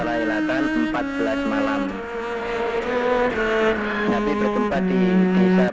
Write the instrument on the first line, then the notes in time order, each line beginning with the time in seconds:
cello
0.00 D#4
0.94 C#4
1.89 A#3
2.82 B3
3.33 A3
3.76 G#3
4.74 F#3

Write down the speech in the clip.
lailatan 14 malam Nabi bertempat di desa